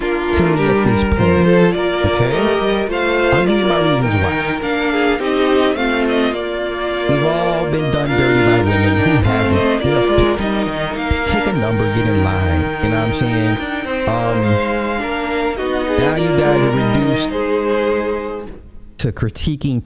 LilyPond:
<<
  \new Staff \with { instrumentName = "violin" } { \time 4/4 \tempo 4 = 104 ais'2 c''4 d''4 | dis''4 f''4 d''4 g''4 | f''4 dis''4 f''8 dis''8 d''4~ | d''4. dis''8 f''4 g''4 |
f''8 dis''8 d''4 dis''4 f''4 | g''1~ | g''4 f''2 dis''4 | d''4 dis''4 c''2 | }
  \new Staff \with { instrumentName = "violin" } { \time 4/4 f'4 g'8 ais'4 a'8 ais'4~ | ais'4 c''4 ais'2~ | ais'8 gis'8 g'4 f'2~ | f'2 ais'2 |
c''4 ais'2.~ | ais'1 | c''2 ais'4 fis'8 gis'8 | ais'2 gis'2 | }
  \new Staff \with { instrumentName = "viola" } { \time 4/4 d'2 f'2 | g'4 f'2 dis'4 | d'4 dis'4 c'4 ais4~ | ais2 f'4 dis'8 d'8 |
c'4 f'4 dis'4. d'8 | dis'1~ | dis'2 d'4 dis'4 | f'4 dis'2. | }
  \new Staff \with { instrumentName = "cello" } { \time 4/4 ais8 a8 g4 f4 ais4 | a8 g8 a4 ais4 dis4 | ais4 c'4 a4 ais4~ | ais2 d'4 dis'4 |
a4 ais8 gis8 g8 dis8 ais4 | dis2. dis'8 d'8 | c'8 ais8 gis4 ais4 b4 | ais8 gis8 g8 dis8 gis2 | }
>>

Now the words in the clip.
to me at this point. Okay? I'll give you my reasons why. We've all been done dirty by women. Who hasn't? You know, p- p- take a number, get in line. You know what I'm saying? Um, now you guys are reduced to critiquing